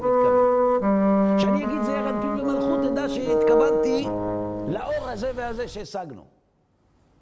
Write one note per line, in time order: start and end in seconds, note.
0.00 0.80 B3
0.80 1.60 G3
1.60 2.39 G#3
2.39 3.19 C#3
3.24 4.00 D#3
4.00 4.80 G#2